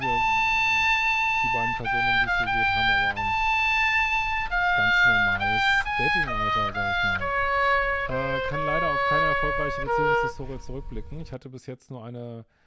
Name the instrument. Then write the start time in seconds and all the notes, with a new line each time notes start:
oboe
0.00 A5
1.83 G5
2.27 F5
2.46 G5
3.15 A5
4.50 F5
5.39 G5
5.85 G#5
6.26 D#5
6.74 F5
7.20 C#5
8.09 C5
8.52 C#5
9.86 A#4